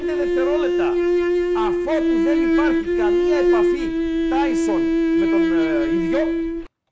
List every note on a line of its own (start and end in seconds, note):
0.00 1.88 F4
1.88 2.84 E4
2.85 3.77 F4
3.77 6.63 E4